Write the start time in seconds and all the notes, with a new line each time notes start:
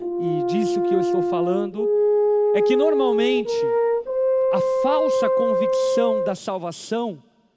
0.00 F4
1.73 G#4
3.45 A#4
4.05 C5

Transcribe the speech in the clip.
e disso que eu estou falando, é que normalmente a falsa convicção da salvação,